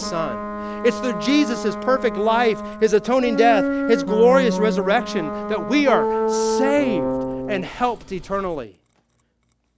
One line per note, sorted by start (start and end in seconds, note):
0.00 3.13 G#3
3.19 4.05 C#4
4.05 4.95 F#3
4.95 5.84 G#3
5.84 6.73 A3
6.74 7.64 C3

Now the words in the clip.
Son. It's through Jesus' His perfect life, His atoning death, His glorious resurrection that we are saved and helped eternally.